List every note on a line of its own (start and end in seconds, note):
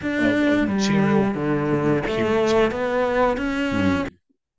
0.02 0.67 D4
0.67 1.34 G3
1.34 2.02 D3
2.06 2.71 A3
2.71 3.37 B3
3.37 4.05 C#4